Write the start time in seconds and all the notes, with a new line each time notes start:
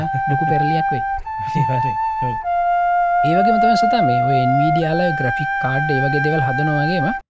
0.00 G5
1.24 A5
2.43 F5
4.80 G5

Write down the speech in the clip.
ලොකු පෙරලියක් වෙයි. අනිවාරෙන් ඒවගේ මතම සතා මේ ඔය එන්වීඩියාල ග්‍රෆික් කාඩ් ඒවගේ දෙවල් හදනවාගේම